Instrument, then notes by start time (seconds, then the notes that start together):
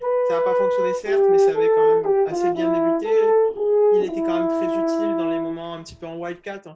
horn
0.00 B4
1.05 G4
1.54 A4
2.04 G4
2.31 F4
2.55 E4
3.03 A4
3.55 G#4
4.07 E4